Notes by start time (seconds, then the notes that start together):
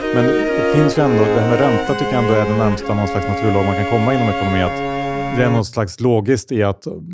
0.00 D#4 F#4 A#4 D#5
0.47 C#4 F4
0.92 C4 D#4 G#4 F#5
1.42 A#4
1.85 G#3 G#4 C5
2.79 C#4 C#5 F5
4.68 C#3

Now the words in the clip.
Men det finns ju ändå, det här med ränta tycker jag ändå är det närmsta någon slags naturlag man kan komma inom ekonomi. Att det är något slags logiskt i att